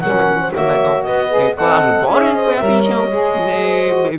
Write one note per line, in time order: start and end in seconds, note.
0.00 0.52 F#3
0.00 0.52 C#4
0.00 0.40 A#4
0.00 0.51 F#5
0.40 0.52 C5
0.52 1.06 A#3
0.52 1.29 F#4
0.52 1.05 C#5
0.52 1.03 E5
1.03 1.57 B3
1.03 1.55 B4
1.03 1.54 D#5
1.29 1.55 G#4
1.55 2.07 C4
1.55 2.08 A4
1.55 2.07 D#5
1.55 2.07 F#5
2.07 2.58 C#4
2.07 2.58 G#4
2.07 2.34 C#5
2.07 2.33 E5
2.33 2.58 C5
2.33 2.55 D#5
2.55 3.11 G3
2.55 3.09 A#4
2.55 3.60 C#5
2.55 2.81 E5
2.83 4.12 D#5
3.11 4.12 G#3
3.11 3.85 G#4
3.61 4.12 C5
3.85 4.10 F#4